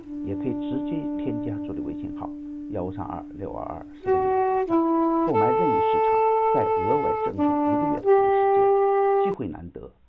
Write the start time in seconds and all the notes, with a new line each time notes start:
0.00 D4
4.00 F#4
4.65 E4
5.31 A4
7.33 D4
8.01 G4